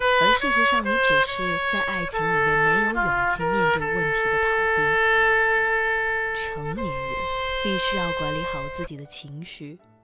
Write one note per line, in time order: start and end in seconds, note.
0.00 0.39 B4
0.40 0.82 C#5
0.85 1.27 C5
1.27 2.11 C#5
2.13 2.94 A4
2.94 3.36 F4
3.39 3.79 A#4
3.79 6.75 A4
6.76 8.87 C5